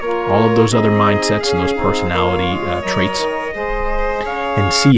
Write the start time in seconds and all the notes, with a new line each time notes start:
0.00 A#3 F4 A#4 C#5
0.69 C4 D#4 G#4 D#5
1.40 C#4 F5
1.74 C4 D#4
2.11 A#3 F4 C#5
2.48 G#3
2.81 F#3 A#4 D#5
3.17 D#3
3.52 G#3 G#4 C5
4.24 C#3 C#5 F5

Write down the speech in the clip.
all of those other mindsets and those personality uh, traits and see